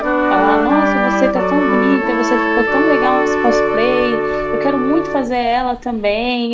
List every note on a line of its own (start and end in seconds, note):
0.00 0.34 B3
0.00 1.00 D4
0.00 0.69 F#4
0.00 1.98 D5
0.34 0.67 A3
0.68 1.33 G3
0.68 1.33 G4
1.02 1.34 E4
1.33 1.66 F#3
1.33 2.00 F#4
1.33 5.29 A4
1.66 1.99 G3
1.98 2.66 A3
1.98 2.66 E4
1.98 2.64 C#5
2.66 5.30 D3
2.66 5.30 F#4
2.66 5.30 D5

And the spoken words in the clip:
falar, nossa, você tá tão bonita, você ficou tão legal nesse cosplay, eu quero muito fazer ela também,